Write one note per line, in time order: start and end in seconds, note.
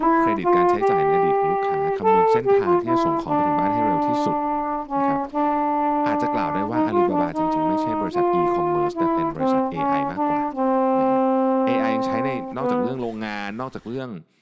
0.00 0.39 E4
0.41 0.78 F4
0.78 1.99 G4
2.01 2.42 A4
2.42 2.62 G4
2.62 2.82 F4
2.83 3.23 E4
3.24 4.86 D4
4.86 5.27 C#4
5.30 6.70 D4
6.70 6.89 D#4
6.89 7.09 F4
7.09 7.29 D4
7.31 8.10 D#4
8.10 8.91 F4
8.92 9.32 E4
9.35 9.72 C4
9.72 10.12 C#4
10.13 10.52 D4
10.52 12.55 C4
12.57 12.98 B3